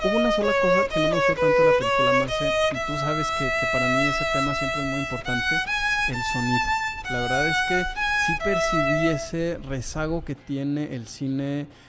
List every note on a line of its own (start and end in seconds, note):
0.00 0.43 D#5
0.43 0.88 C#5
0.90 1.12 D#5
1.12 1.35 C#5
1.37 1.80 B4
1.80 2.26 C#5
2.28 2.73 D#5
2.74 5.24 E5
5.25 5.66 F#5
5.66 6.12 G#5
6.12 7.03 A5
7.04 7.95 F#5
7.95 8.39 G#5
8.39 9.30 E5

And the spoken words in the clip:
Hubo una sola cosa que no me gustó tanto de la película, Marce, y tú sabes que, que para mí ese tema siempre es muy importante, el sonido. La verdad es que sí percibí ese rezago que tiene el cine